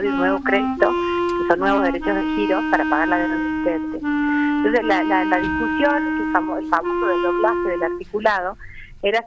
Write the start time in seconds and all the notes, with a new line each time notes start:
0.00 C#4
0.41 C4
0.77 F4
1.57 C#4
1.99 D#4
3.99 D4
4.78 D#4
6.80 F4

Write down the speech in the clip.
de un nuevo crédito, que son nuevos derechos de giro para pagar la deuda existente. Entonces, la, la, discusión, que el famoso desdoblaje del articulado, era